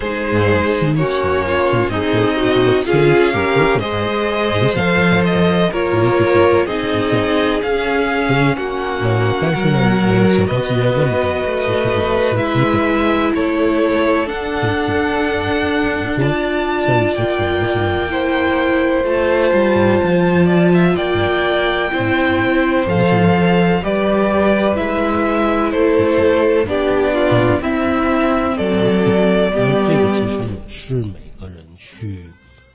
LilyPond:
<<
  \new Staff \with { instrumentName = "violin" } { \time 4/4 \tempo 4 = 63 c''4 cis''4 dis''4 f''4 | dis''4 f''8 dis''8 cis''4 dis''4 | f''4 fis''2 dis''4~ | dis''4 e''4 cis''4 fis''4~ |
fis''4 a''4 g''2 | a''2 g''2 | f''4 d''4 e''4 c''4 | d''4 e''4 d''2 | }
  \new Staff \with { instrumentName = "violin" } { \time 4/4 gis'4 fis'8 f'8 dis'4 gis'8 ais'8 | c''2 ais'4 gis'4~ | gis'4 fis'4 ais'4 b'4~ | b'2 a'2~ |
a'4 d''2 c''4~ | c''4. d''16 e''16 d''4 c''4~ | c''4 b'2 a'4 | g'8 f'8 e'4 a'4 g'4 | }
  \new Staff \with { instrumentName = "viola" } { \time 4/4 dis'4 cis'4 gis'8 fis'8 f'8 g'8 | gis'4 a'4 f'4 dis'4 | cis'2 fis'2~ | fis'4 e'2 d'4~ |
d'4 f'2 e'4 | f'2. e'4 | a'4 g'4 e'2 | d'4 c'2 b4 | }
  \new Staff \with { instrumentName = "cello" } { \time 4/4 gis4 ais4 c'4 cis'4 | gis4 f4 ais4 c'4 | cis'4 ais4 fis4 b4 | a4 gis4 a4 d'4~ |
d'2 ais2 | a8 g8 f4 ais4 c'4 | f4 g4 gis4 a4 | b4 c'4 fis4 g4 | }
>>